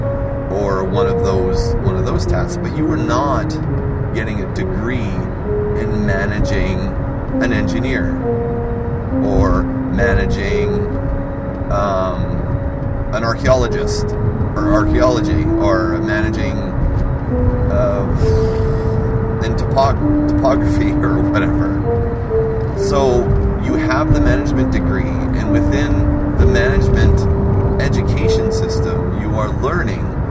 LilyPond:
\new Staff \with { instrumentName = "tuba" } { \time 4/4 \tempo 4 = 66 cis'4 ais4 fis8 f8 dis4 | cis4 fis4 gis4 cis'4 | c'4 ais4 c'4 ais8 gis8 | cis'2. gis4 |
dis'4 e'4 cis'4 b4 | a2 d'2 | ais8 a8 g4 dis'8 d'8 c'4 | d'4 g2 a4 | }